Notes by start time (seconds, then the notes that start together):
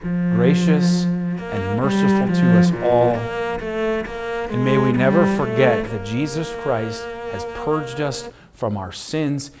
0.03 F3
1.38 A#3
1.82 G3
2.28 F3
2.72 A#2
3.14 A#3
3.60 A3
4.05 A#3
4.49 G#3
4.96 G3
5.40 A3
5.86 A#3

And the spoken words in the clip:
gracious and merciful to us all. And may we never forget that Jesus Christ has purged us from our sins.